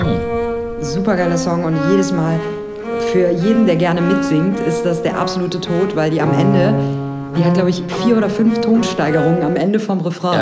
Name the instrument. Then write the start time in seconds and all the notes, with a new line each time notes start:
double bass
0.01 A#3
1.14 C4
1.70 C#4
2.27 G#3
2.83 A#3
3.40 C4
3.98 C#4
4.52 A#3
5.08 F#3
5.66 G#3
6.23 C#3
7.35 F3
7.96 F#3
8.23 G#3
8.47 A#3
8.78 F#3
9.07 B3